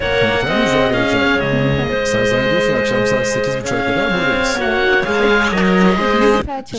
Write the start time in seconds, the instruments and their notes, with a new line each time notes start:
0.00 cello A#3, viola A#4, clarinet C#5, oboe F#5
0.47 cello C4, viola G#4, clarinet D#5
0.93 cello C#4, oboe F5
1.19 clarinet C#5
1.39 cello C#2, oboe D#5
1.89 cello G#3, clarinet C5
3.63 cello C#4, clarinet C#5, oboe F5
4.10 cello C4
4.57 cello A#3, viola F#4, oboe F#5
5.04 cello G#3, viola G#4, oboe F5
5.51 cello F#3, viola A#4, oboe D#5
5.96 cello G#3, viola G#4, clarinet C5